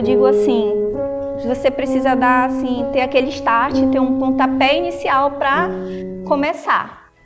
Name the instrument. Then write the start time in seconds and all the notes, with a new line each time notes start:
tuba
0.00 G#3
0.93 C#4
1.84 C4
2.75 C#4
3.71 C4
4.62 C#4
5.54 F#3